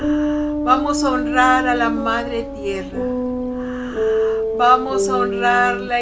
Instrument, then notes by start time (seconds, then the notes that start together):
tuba
0.00 D4
1.94 C#4
2.94 B3
3.94 A3
4.90 G3